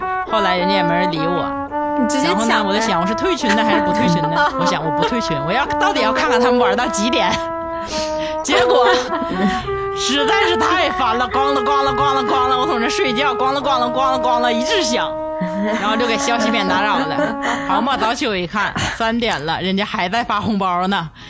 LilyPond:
\new Staff \with { instrumentName = "trombone" } { \time 4/4 \tempo 4 = 106 fis'8 e'8 d'4 cis'4 d'4~ | d'4 e'4 d'2 | c'8 d'8 e'4 d'8 c'8 b4 | e'2 dis'4 b4 |
e'8 fis'8 g'4 a'4 fis'4 | gis'1 | dis'1 | cis'1 | }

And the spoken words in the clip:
后来人家也没人理我，你直接然后呢，我就想我是退群呢还是不退群呢？我想我不退群，我要 到底要看看他们玩到几点。结果实在是太烦了，咣了咣了咣了咣了，我从这睡觉，咣了咣了咣了咣了，一直响。然后就给消息免打扰了。好嘛，早起我一看，三点了，人家还在发红包呢。